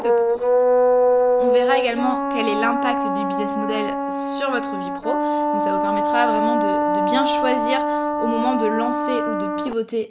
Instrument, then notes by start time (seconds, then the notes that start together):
trombone
0.00 A#3
0.38 B3
1.93 C#4
5.02 D4